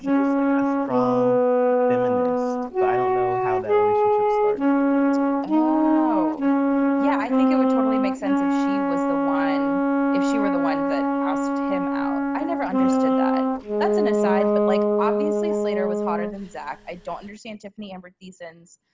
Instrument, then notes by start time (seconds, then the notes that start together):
saxophone
0.00 C#4
0.87 B3
2.70 F#4
3.64 G#4
4.54 C#4
5.45 D#4
6.34 C#4
7.25 C4
8.17 C#4
12.68 C4
13.60 G#3